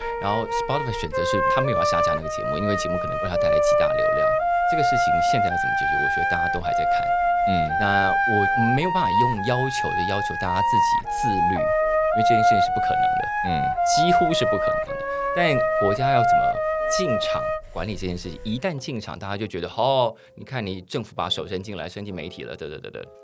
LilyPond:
\new Staff \with { instrumentName = "flute" } { \time 4/4 \tempo 4 = 109 ais'2 c''4 d''4 | dis''2 d''4 dis''4 | f''2 g''2 | f''2 g''2 |
ais''4 gis''2 ais''4 | gis''4 dis''4 f''4 fis''4 | gis''8 fis''8 f''4 dis''4 cis''4 | dis''4 f''4 dis''2 | }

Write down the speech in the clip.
然后 Spotify 选择是他没有要下架那个节目，因为节目可能为他带来极大流量。这个事情现在要怎么解决？我觉得大家都还在看。嗯，那我没有办法用要求的要求大家自己自律。因为这件事情是不可能的，嗯，几乎是不可能的。但国家要怎么进场管理这件事情？一旦进场，大家就觉得，哦，你看你政府把手伸进来，伸进媒体了，对对对对，